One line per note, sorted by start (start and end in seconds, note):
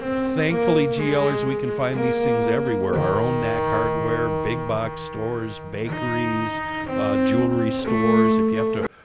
0.00 0.49 C4
0.49 0.98 A#3
0.98 1.96 G#3
1.96 2.94 A#3
2.95 5.90 D#3
5.91 6.86 D#4
6.86 7.85 C4
7.86 8.84 A3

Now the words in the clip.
Thankfully, GLers, we can find these things everywhere. Our own Knack Hardware, big box stores, bakeries, uh, jewelry stores. If you have to